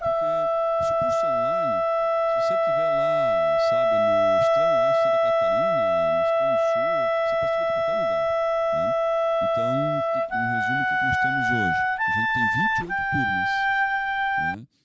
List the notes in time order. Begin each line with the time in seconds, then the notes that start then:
0.00 E5
10.29 F#5
11.98 A5
12.88 G5